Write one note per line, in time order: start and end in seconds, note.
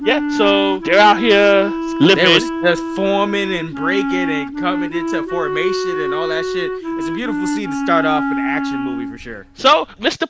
0.00 0.78 D4
0.79 3.71 E4
3.71 4.49 C#4
4.51 4.89 D4
4.89 5.26 E4
5.26 6.80 F#4
6.80 7.19 E4
7.22 7.60 D4
7.60 9.16 C#4